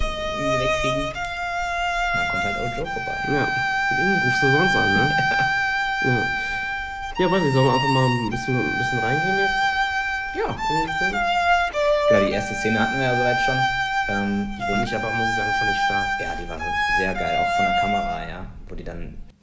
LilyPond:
\new Staff \with { instrumentName = "violin" } { \time 4/4 \tempo 4 = 105 dis''2 f''2~ | f''4 g''2.~ | g''1~ | g''8 ais''2 g''4.~ |
g''2~ g''8 a''8 g''8 f''8~ | f''8 d''4 g''2~ g''8~ | g''4. f''8 g''2~ | g''4 gis''4 f''2 | }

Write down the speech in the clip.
irgendwie wegkriegen. Und dann kommt halt Old Joe vorbei. Ja, wen rufst du sonst an, ne? Ja. Ja, weiß ich, sollen wir einfach mal ein bisschen, ein bisschen reingehen jetzt Ja. in den Film? Genau, die erste Szene hatten wir ja soweit schon. Ähm, Die wo- fand ich aber, muss ich sagen, fand ich stark. ja, die war sehr geil, auch von der Kamera, ja. Wo die dann,